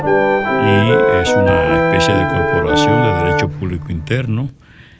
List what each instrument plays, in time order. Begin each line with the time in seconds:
0.00 tuba G3, trombone D4, horn B4, trumpet G5
0.44 tuba C4, trombone E4, horn G4
0.65 tuba B3
0.83 tuba A3, horn C5, trumpet F#5
1.24 tuba B3, trombone D#4, horn B4
1.45 trumpet G5
1.65 tuba E3, trombone E4
2.07 tuba D3
2.27 tuba C#3, horn A4
2.67 tuba D3, trombone D4, trumpet F#5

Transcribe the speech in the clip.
y es una especie de corporación de derecho público interno.